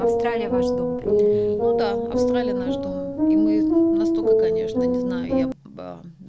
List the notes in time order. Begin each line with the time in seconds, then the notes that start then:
0.00 A#3
0.49 B3
1.05 G#3
1.59 A#3
2.12 B3
2.65 C#4
3.17 D#4
3.70 E4
4.22 A3
4.74 B3
5.29 C4